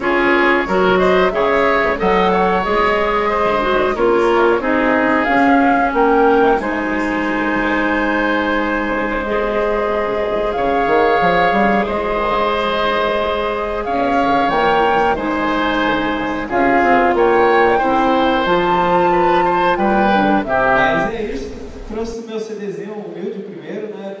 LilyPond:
<<
  \new Staff \with { instrumentName = "flute" } { \time 4/4 \tempo 4 = 91 cis''4. dis''8 e''4 fis''4 | dis''2 cis''4 dis''4 | f''4 g''4 gis''2~ | gis''2 dis''2 |
f''2 dis''2~ | dis''4 f''4 g''4 gis''4~ | gis''4 f''4 g''2 | a''2 g''4 e''4 | }
  \new Staff \with { instrumentName = "oboe" } { \time 4/4 gis'4 ais'8 c''8 cis''4 dis''8 cis''8~ | cis''4 c''4 ais'4 gis'4~ | gis'4 ais'4 c''2~ | c''1 |
cis''2 c''2~ | c''4 cis''2 c''4~ | c''4 gis'4 cis''4 c''4~ | c''4 b'8 c''8 b'4 g'4 | }
  \new Staff \with { instrumentName = "clarinet" } { \time 4/4 f'4 fis'4 gis'4 a'4 | gis'4. fis'8 f'4 dis'4 | cis'2 dis'2~ | dis'2 gis'2~ |
gis'1~ | gis'2 ais'4 dis'4~ | dis'4 f'2 e'4 | f'2~ f'8 d'8 c'4 | }
  \new Staff \with { instrumentName = "bassoon" } { \time 4/4 cis'4 fis4 cis4 fis4 | gis2 ais4 c'4 | cis'4 ais4 gis2~ | gis1 |
cis8 dis8 f8 g8 gis2~ | gis4 cis'4 ais4 gis4~ | gis4 cis'8 c'8 ais4 c'4 | f2 g4 c4 | }
>>